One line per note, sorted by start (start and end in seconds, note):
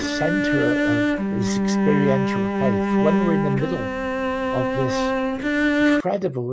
0.00 1.17 D4
1.17 3.57 G3
3.59 5.39 C4
5.42 6.01 D4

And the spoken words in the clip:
center of this experiential faith, when we're in the middle of this incredible